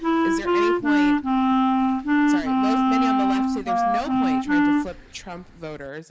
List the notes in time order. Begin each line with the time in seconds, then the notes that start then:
0.00 E4
0.43 F4
0.80 D4
1.22 C4
2.03 D4
2.42 C4
3.63 A#3
4.04 C4
4.44 D4